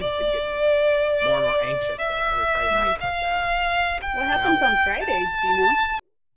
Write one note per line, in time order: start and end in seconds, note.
0.00 1.98 D5
1.98 2.98 E5
3.00 4.00 F5
4.01 5.00 G5
5.00 6.00 A5